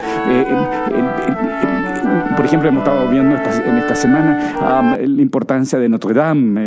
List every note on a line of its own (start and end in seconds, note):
0.00 0.45 A3
0.00 0.46 E4
0.00 0.44 C#5
0.00 0.89 F#5
0.44 0.90 B3
0.44 0.92 D#4
0.44 0.66 B4
0.71 0.90 A4
0.89 1.33 E3
0.89 1.37 B3
0.89 1.36 G4
0.89 1.80 E5
1.33 1.55 A3
1.33 1.82 C#4
1.33 2.04 A4
1.61 1.81 G3
1.81 2.03 F#3
1.81 3.16 D4
1.81 2.73 F#5
2.03 2.26 E3
2.03 2.24 G4
2.24 2.71 D3
2.24 2.46 A4
2.53 2.71 F#4
2.71 3.16 G3
2.71 3.16 B4
2.71 3.61 E5
3.16 3.62 A3
3.16 3.61 C#4
3.16 4.52 A4
3.61 4.07 D3
3.61 4.95 D4
3.61 4.51 F#5
4.07 4.52 D4
4.52 4.75 A#3
4.52 4.74 A#4
4.52 4.95 G5
4.74 4.95 A3
4.74 4.95 C5